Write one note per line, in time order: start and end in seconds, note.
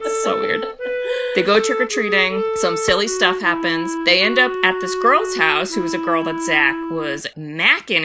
0.00 0.75 A4
0.78 1.51 B4
1.51 1.88 A4
1.89 2.27 G#4
2.28 3.03 A4
3.03 3.41 F#4
3.41 4.16 E4
4.16 5.68 F#4
5.68 7.20 E4